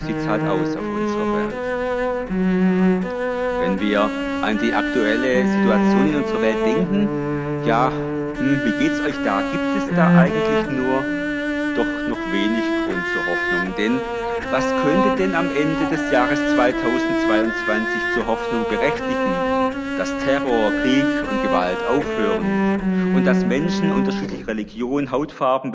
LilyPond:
\new Staff \with { instrumentName = "cello" } { \time 4/4 \tempo 4 = 79 dis4 gis4 b4 fis4 | b4 cis'4 d'4 g4 | a4 d2 d'4 | cis'4 f8 a8 d'2 |
e'4 f'4 ais4 c'4 | cis'4 d'4 e'4 f'4 | ais4 c'4 cis'4 d'4 | c'8 ais8 a8 g8 fis4 g4 | }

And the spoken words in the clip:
sieht's halt aus auf unserer Welt. Wenn wir an die aktuelle Situation in unserer Welt denken, ja, hm, wie geht's euch da? Gibt es da eigentlich nur doch noch wenig Grund zur Hoffnung? Denn was könnte denn am Ende des Jahres 2022 zur Hoffnung berechtigen? Dass Terror, Krieg und Gewalt aufhören und dass Menschen unterschiedlicher Religion, Hautfarben,